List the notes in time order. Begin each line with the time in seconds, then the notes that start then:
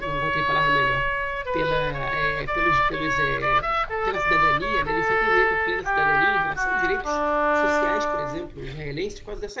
0.00 C#5
1.45 B4
1.93 C#5
2.47 D5
2.92 C#5
3.40 D5
3.62 E5
3.89 A4
4.13 D5
4.60 C#5
4.85 A4
5.84 G4
6.55 F#4
7.03 D4